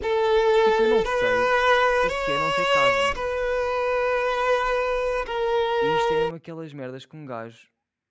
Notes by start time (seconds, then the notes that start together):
0.02 A4
1.04 B4
2.09 C#5
3.15 B4
5.26 A#4